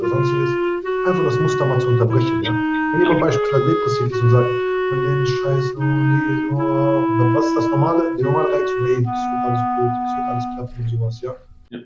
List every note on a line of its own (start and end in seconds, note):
0.00 0.82 F4
0.82 2.05 F#4
2.07 2.43 E4
2.43 3.25 D#4
3.26 4.08 G#4
4.09 5.73 F#4
5.76 6.56 D#4
6.56 8.19 E4
8.19 9.01 F#4
9.01 10.66 B3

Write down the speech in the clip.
oder sonstiges, einfach das Muster mal zu unterbrechen. Ja? Wenn jemand beispielsweise depressiv ist und sagt, mein Leben ist scheiße, nee, so, was ist das normale, die normale Reaktion? Hey, es wird alles gut, es wird alles klappen und sowas, ja. ja.